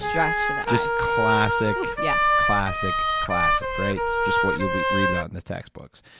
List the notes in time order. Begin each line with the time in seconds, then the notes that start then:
0.00 G#4
0.66 A#4
1.96 D5
2.65 D#5
3.29 D5
3.61 C5
3.96 A#4
4.59 C5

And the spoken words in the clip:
Stretch to the just eye. classic Oof, yeah. classic classic right? It's just what you le- read about in the textbooks.